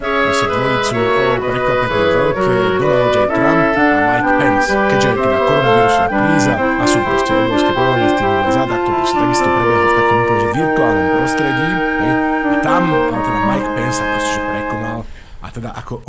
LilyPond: <<
  \new Staff \with { instrumentName = "flute" } { \time 4/4 \tempo 4 = 128 e''2. dis''4 | cis''2 d''4 e''4 | fis''4 g''2 e''4 | f''4 g''2. |
a''8 g''2 a''4.~ | a''8 ais''2 g''4.~ | g''1 | ais''4 gis''2. | }
  \new Staff \with { instrumentName = "oboe" } { \time 4/4 cis''4 b'4 cis''4 b'4~ | b'4 ais'4 b'4 a'4~ | a'4 g'4 b'4 c''4~ | c''4 b'4 c''2~ |
c''2.~ c''8 d''8~ | d''2~ d''8 ais'4.~ | ais'2. c''4 | cis''4 c''2. | }
  \new Staff \with { instrumentName = "clarinet" } { \time 4/4 gis'2 fis'2 | gis'4 fis'2 e'4 | d'2 g'2 | a'4 d'4 e'8 f'8 g'8 e'8 |
f'8 g'8 f'8 g'8 e'8 f'4.~ | f'2~ f'8 dis'4.~ | dis'1~ | dis'1 | }
  \new Staff \with { instrumentName = "bassoon" } { \time 4/4 cis'4 gis4 ais4 b4 | e4 fis4 b4 cis'4 | d'4 b4 g4 c'8 b8 | a4 g4 c'8 d'8 e'8 c'8 |
d'8 e'8 d'8 e'8 c'8 f'8 e'8 d'8 | c'8 ais2 dis4.~ | dis4. dis'4 d'8 c'8 ais8 | gis8 g8 gis2. | }
>>